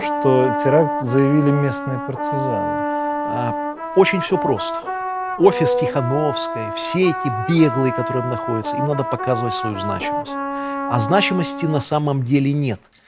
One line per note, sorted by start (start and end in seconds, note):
0.00 1.05 D4
1.05 2.14 C#4
2.16 3.76 D4
3.76 4.30 E4
4.31 4.55 D4
4.55 4.82 E4
4.85 5.39 F#4
5.39 5.93 B3
5.93 7.01 E4
7.02 7.57 F#4
7.57 8.63 E4
8.63 8.90 D4
8.91 9.18 E4
9.18 9.72 F#4
9.73 10.00 E4
10.02 10.25 D4
10.25 11.87 C#4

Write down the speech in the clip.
что теракт заявили местные партизаны? А, очень все просто. Офис Тихановской, все эти беглые, которые там находятся, им надо показывать свою значимость. А значимости на самом деле нет.